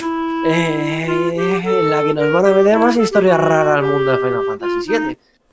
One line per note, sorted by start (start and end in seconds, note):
0.00 1.05 E4
1.05 1.32 F4
1.35 1.62 G4
1.63 2.16 A4
2.16 2.42 A#4
2.42 2.69 G4
2.71 2.96 E4
2.96 3.10 A4
3.11 3.24 G4
3.24 3.77 F#4
3.77 4.58 G4
4.59 4.84 F4
4.84 5.11 D#4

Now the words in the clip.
eh, en la que nos van a meter más historias raras al mundo de Final Fantasy VII.